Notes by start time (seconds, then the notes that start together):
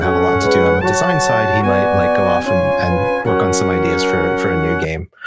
0.00 F#3 C#4 A4 F#5
0.40 G#3 B4
0.81 F#3 F#4 C#5 A5
1.63 B3 D5 G#5
2.44 C#4 F4 C#5
2.87 B4
3.23 F#3 C#4 A#4 F#5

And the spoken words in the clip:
have a lot to do on the design side, he might like go off and, and work on some ideas for, for a new game